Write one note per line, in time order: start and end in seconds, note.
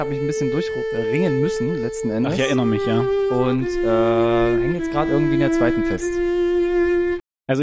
0.00 2.39 A4
2.39 3.59 G4
3.60 4.78 F4
4.78 5.98 E4
5.99 7.19 F4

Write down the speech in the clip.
habe mich ein bisschen durchringen müssen letzten Endes. Ach, ich erinnere mich, ja. Und äh, hänge jetzt gerade irgendwie in der zweiten fest. Also